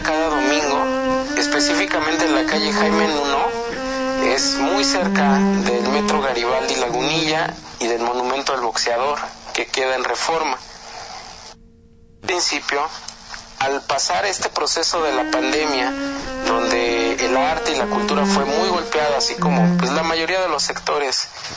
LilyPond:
\new Staff \with { instrumentName = "cello" } { \time 4/4 \tempo 4 = 96 dis'8 d'8 c'4 d'4 dis'4 | gis4 ais4 c'4 cis'4 | g4 gis4 ais4 dis4 | ais1~ |
ais1~ | ais1 | dis'4 cis'4 c'4 cis'8 c'8 | ais8 gis8 g8 a8 ais4 f4 | }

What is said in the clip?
cada domingo específicamente en la calle Jaime Nuno, es muy cerca del metro Garibaldi Lagunilla y del monumento al boxeador que queda en reforma. En principio, al pasar este proceso de la pandemia, donde el arte y la cultura fue muy golpeada, así como pues la mayoría de los sectores